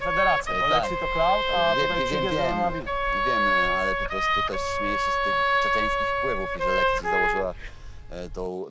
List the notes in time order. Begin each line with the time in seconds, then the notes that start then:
0.00 C#5
0.46 D#5
0.82 C5
2.86 C#5
4.09 D#5
4.52 C#5
6.59 C5
7.03 G#4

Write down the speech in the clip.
federację, bo E, tak. Lexi to Cloud, a Wie- tutaj wie- Cig jest wiem, wiem, ale po prostu też śmieję się z tych czeczeńskich wpływów i że Lekcji założyła e, tą